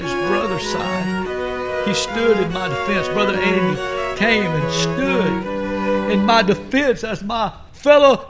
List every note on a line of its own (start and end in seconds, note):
0.00 0.22 C#4
0.00 0.43 F4
0.00 0.62 C#5
0.00 0.43 G#5
0.22 0.42 B3
0.42 0.60 A#3
0.42 2.10 F#4
0.42 1.25 A#5
0.60 0.81 G#3
0.60 0.82 B4
0.82 1.25 F#3
0.82 1.03 C#5
1.07 1.25 A#4
1.25 1.66 B3
1.25 2.50 B4
1.25 2.06 D#5
1.66 2.07 A#3
2.06 2.51 G#3
2.06 2.49 G#4
2.06 2.48 F5
2.49 2.92 A#3
2.49 4.57 F#4
2.49 3.13 C#5
2.49 2.70 F#5
2.70 2.91 F5
2.92 3.32 B3
2.92 3.34 D#5
3.13 3.34 B4
3.32 3.74 F#3
3.32 3.55 A#4
3.32 3.74 C#5
3.56 3.75 B4
3.74 4.16 A#3
3.74 4.16 C#5
3.74 3.95 F#5
3.96 4.16 E5
4.16 4.58 B3
4.16 5.00 B4
4.16 4.57 D#5
4.58 5.00 E3
4.58 4.99 G#4
4.58 5.40 C#5
5.00 5.43 F#3
5.00 5.21 F#4
5.00 5.44 A#4
5.23 5.44 E4
5.40 6.68 G3
5.40 6.69 D4
5.40 6.65 B4
5.40 6.69 B4